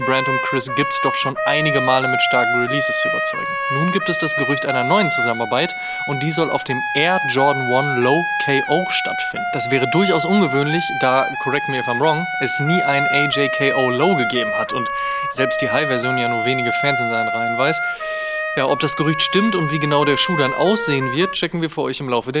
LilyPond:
\new Staff \with { instrumentName = "trumpet" } { \time 4/4 \tempo 4 = 90 c''4 cis''4 dis''4 f''4 | dis''4 cis''4 dis''4 f''4 | fis''2 gis''4 fis''4 | gis''4 fis''4 f''2 |
g''4 gis''4 fis''4 f''4 | dis''4 f''8 dis''8 cis''4 dis''4 | f''2. dis''4 | cis''2 c''4 ais'8 c''16 cis''16 | }